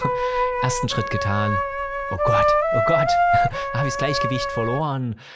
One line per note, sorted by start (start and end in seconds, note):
0.00 0.87 B4
0.89 2.18 C#5
2.18 2.61 D5
2.61 3.05 E5
3.05 3.49 F5
3.52 4.81 C#5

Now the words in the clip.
Äh, ersten Schritt getan. Oh Gott, oh Gott, habe ich das Gleichgewicht verloren,